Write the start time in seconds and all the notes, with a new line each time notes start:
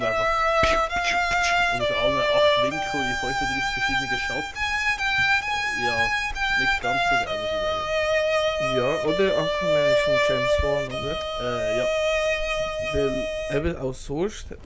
0.00 E5
0.89 F5
1.79 D5
2.71 G5
4.55 G#5
4.98 G5
5.41 G#5
6.34 G5
6.83 F5
7.26 D#5
9.07 D5
10.90 D#5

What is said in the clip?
wo einfach und aus allen acht Winkeln in 35 verschiedenen Shots. Äh, ja, nicht ganz so geil, muss ich sagen. Ja, oder Aquaman ist von James Wan, oder? Äh, ja, Weil eben auch sonst